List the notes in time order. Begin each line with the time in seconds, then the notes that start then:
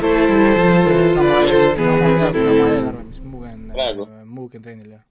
0.00 A3 E4 A4 C5
0.28 G3
0.56 F3 F4
0.87 E3
1.17 D3 B4 D5
1.47 A4 C5
1.76 E3 B3 G#4 B4
2.03 C4
2.19 D4
2.32 A2 C4 E4 A4